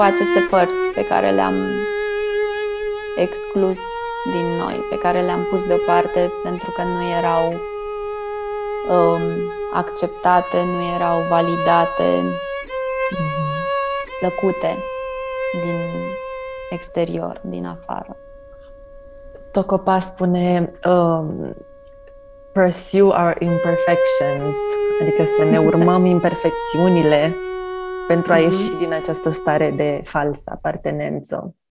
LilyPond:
\new Staff \with { instrumentName = "violin" } { \time 4/4 \tempo 4 = 64 f'8 fis'8 gis'2. | ais'4 gis'2 ais'4 | gis'2. cis''4~ | cis''4. c''8 cis''4 c''4~ |
c''2 cis''2~ | cis''1~ | cis''4 c''4 gis'2 | ais'4 fis'2. | }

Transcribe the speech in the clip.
aceste părți pe care le-am exclus din noi, pe care le-am pus deoparte pentru că nu erau um, acceptate, nu erau validate, mm-hmm. plăcute din exterior, din afară. Tocopa spune um, pursue our imperfections, adică să ne urmăm imperfecțiunile pentru a mm-hmm. ieși din această stare de falsă apartenență.